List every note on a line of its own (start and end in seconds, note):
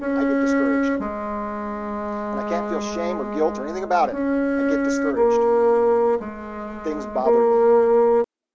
0.00 0.99 C#4
0.99 4.09 G#3
4.11 5.14 C#4
5.15 6.19 A#3
6.19 7.23 G#3
7.23 8.24 A#3